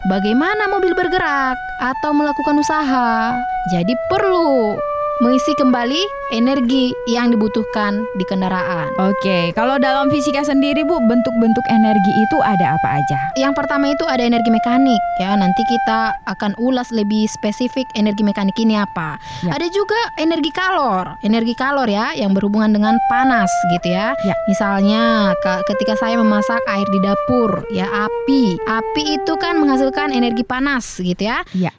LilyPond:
\new Staff \with { instrumentName = "flute" } { \time 4/4 \tempo 4 = 63 fis''2 a''4 fis''4 | e''4 d''4 cis''4 b'4~ | b'4 c''4 d''4 e''4 | g''2 e''4 f''4 |
g''4 a''2.~ | a''1 | g''8 f''8 e''4 d''4 c''4 | d''4 ais'4 a'8 g'4. | }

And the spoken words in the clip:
bagaimana mobil bergerak atau melakukan usaha? Jadi perlu mengisi kembali energi yang dibutuhkan di kendaraan. Oke, kalau dalam fisika sendiri Bu, bentuk-bentuk energi itu ada apa aja? Yang pertama itu ada energi mekanik ya. Nanti kita akan ulas lebih spesifik energi mekanik ini apa. Ya. Ada juga energi kalor. Energi kalor ya yang berhubungan dengan panas gitu ya. Ya. Misalnya ke- ketika saya memasak air di dapur ya api. Api itu kan menghasilkan energi panas gitu ya. Ya.